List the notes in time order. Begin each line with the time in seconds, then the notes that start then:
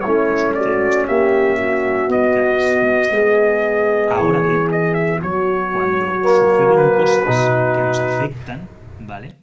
0.00 A3 C#4 E4 C#5
0.54 F#4 D5
1.07 A#3 G4 E5
1.58 F#4
2.07 B3 D#5
3.10 G#3 G#4
4.16 E3 C#5
4.71 D#5
4.93 E5
5.21 F#3 F#4 C#5
6.22 A#3
6.76 B4
7.27 B2 D#4